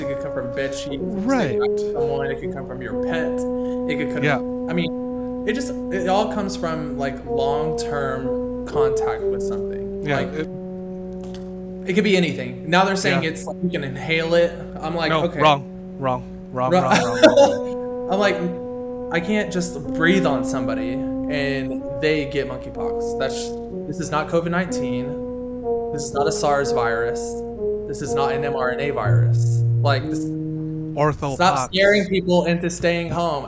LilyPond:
\new Staff \with { instrumentName = "tuba" } { \time 4/4 \tempo 4 = 62 cis'4 fis8 gis8 ais8 fis8 b4~ | b2.~ b8 ais8~ | ais8 b8 a8 g4 fis4.~ | fis1~ |
fis4. b2~ b8~ | b8 c'2 cis'4 ais8~ | ais8 fis4 b4 ais8 gis8 ais8~ | ais8 gis8 ais4 ais,4 dis4 | }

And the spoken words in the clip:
It could come from bed sheets. Right. Someone. It could come from your pet. It could come. Yeah. I mean, it just it all comes from like long term contact with something. Yeah. Like it- it could be anything. Now they're saying Yeah. it's like you can inhale it. I'm like, no, okay, wrong. Wrong. Wrong, Wrong. wrong, wrong. I'm like, I can't just breathe on somebody and they get monkeypox. That's this is not COVID nineteen. This is not a SARS virus. This is not an mRNA virus. Like this, Ortho stop scaring people into staying home.